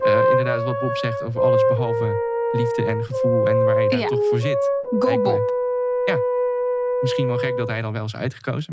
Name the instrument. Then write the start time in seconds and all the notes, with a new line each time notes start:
horn
0.00 C5
0.42 C#5
1.35 C5
1.76 A#4
3.11 C5
3.99 G#4
4.40 C#5
4.84 B4